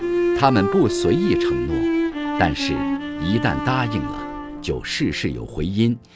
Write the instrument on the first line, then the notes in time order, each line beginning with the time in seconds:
viola
0.00 F4
0.41 G4
0.86 F4
1.69 E4
2.13 D4
2.57 C#4
2.99 D4